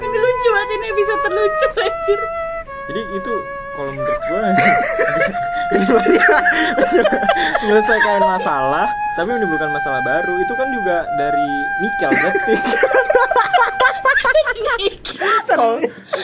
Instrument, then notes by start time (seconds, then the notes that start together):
flute
0.00 B4
0.88 C#5
1.28 D#5
1.77 E5
2.66 C#5
3.96 D5
4.19 E5
4.41 F5
4.85 E5
5.31 F5
7.05 G5
7.50 G#5
7.94 A#5
8.37 G#5
9.27 G5
11.04 F5
11.46 G5